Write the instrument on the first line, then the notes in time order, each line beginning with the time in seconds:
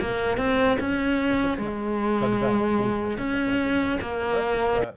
cello
0.00 A#3
0.37 C4
0.79 C#4
1.57 G#3
3.17 C#4
4.00 A#3